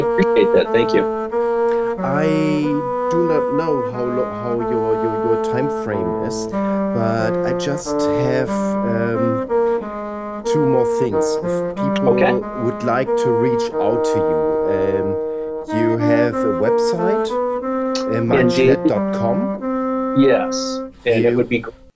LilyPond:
\new Staff \with { instrumentName = "bassoon" } { \time 4/4 \tempo 4 = 92 ais4 a4 ais4 fis4 | b2 gis4 a4~ | a4 a,4 g4 f4 | d4 g4 c'8 ais8 gis4 |
ais4 dis8 f8 g4 gis4 | ais4 dis2. | dis'8 d'8 c'8 ais8 a8 b8 c'4 | f4 g4 c'2 | }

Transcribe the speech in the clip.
appreciate that. Thank you. I do not know how how your your your time frame is, but I just have um, two more things. If people okay. would like to reach out to you, um, you have a website, uh, mindschnitt.com. Yes, and you, it would be great